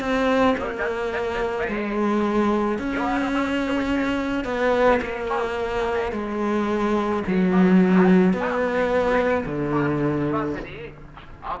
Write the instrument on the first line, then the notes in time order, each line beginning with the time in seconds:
cello
0.00 C4
0.58 A#3
1.68 G#3
2.78 C#4
4.44 B3
5.01 A#3
6.12 G#3
7.26 F#3
8.33 B3
9.45 D3